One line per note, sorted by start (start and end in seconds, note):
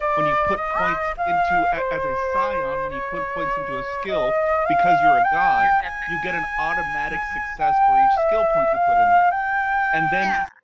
0.00 0.56 D5
0.56 1.14 D#5
1.17 1.75 F5
1.76 2.89 C5
2.89 4.06 C#5
4.08 4.65 D#5
4.65 5.23 F5
5.23 5.81 G5
5.83 7.57 G#5
7.58 8.16 G5
8.16 8.74 E5
8.74 9.30 F5
9.30 10.47 G5